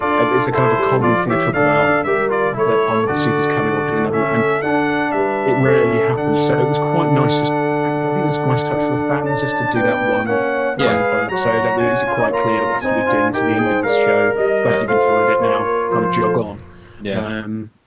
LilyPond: <<
  \new Staff \with { instrumentName = "trumpet" } { \time 4/4 \tempo 4 = 117 d''4 c''4 d''8 e''8 f''4 | e''8 d''8 cis''4 d''2 | e''4 fis''4 e''2 | fis''1~ |
fis''2 a''4 g''4 | fis''4 f''4 ais''4 gis''4 | ais''4 gis''4 g''4 f''4 | dis''4 f''4 cis''4 c''4 | }
  \new Staff \with { instrumentName = "horn" } { \time 4/4 a'2~ a'8 cis''8 d''4 | ais'4 a'2.~ | a'2 b'4 a'4~ | a'1~ |
a'2. b'4 | cis''4 b'4 cis''2~ | cis''4 c''4 ais'8 c''8 d''4 | dis''8 cis''8 c''4. ais'4 a'8 | }
  \new Staff \with { instrumentName = "trombone" } { \time 4/4 f'4 e'4 f'8 g'8 a'4 | g'8 f'8 e'4 fis'2 | cis'4 d'2 cis'4 | d'1~ |
d'1 | cis'4 gis'4 fis'4. f'16 dis'16 | f'4 dis'8 f'8 g'8 gis'8 ais'4~ | ais'4 f'2. | }
  \new Staff \with { instrumentName = "tuba" } { \time 4/4 d'4 a8 g8 f8 e8 d8 d'8 | g4 a4 d2 | a4 d'4 g4 a4 | d1~ |
d4 d'4 cis'4 b4 | ais4 gis4 fis4 cis'4 | ais4 c'8 d'8 dis'4 gis4 | g4 a4 ais4 f4 | }
>>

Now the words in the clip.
and it's a kind of a common thing to talk about um, that on another season's coming or doing another one, and it rarely happens. So it was quite nice. Just I think was a nice touch for the fans just to do that one Yeah. kind of final episode. It makes it quite clear that that's what you're doing. This is the end of this show. Glad Yeah. you've enjoyed it. Now, kind of jog on. Yeah. Um,